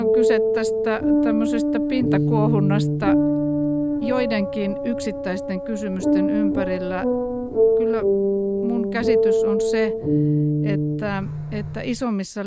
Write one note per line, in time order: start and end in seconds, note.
0.00 1.00 A3
1.00 2.00 D4
2.01 3.01 D3
3.02 3.99 D4
3.99 5.99 C#4
6.02 6.52 D4
6.54 7.01 C#4
7.01 7.51 B3
7.54 7.99 A3
7.99 8.99 G3
9.01 10.01 A3
10.03 11.03 D3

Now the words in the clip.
on kyse tästä tämmöisestä pintakuohunnasta joidenkin yksittäisten kysymysten ympärillä. Kyllä mun käsitys on se, että, että isommissa